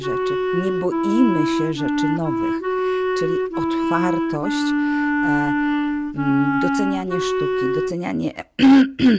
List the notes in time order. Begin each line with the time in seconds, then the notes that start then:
0.00 F#4
0.87 E4
1.74 D4
2.21 E4
2.60 F#4
3.49 E4
4.40 D4
6.14 C#4
7.07 F#4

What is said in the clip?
rzeczy. Nie boimy się rzeczy nowych, czyli otwartość, e, mm, docenianie sztuki, docenianie